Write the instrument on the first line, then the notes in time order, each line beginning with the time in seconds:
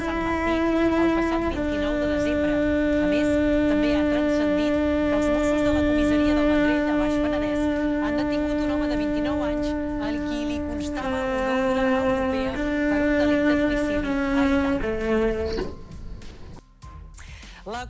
cello
0.00 E4
1.55 D4
11.01 C4
12.55 D4
14.03 C#4
14.81 A3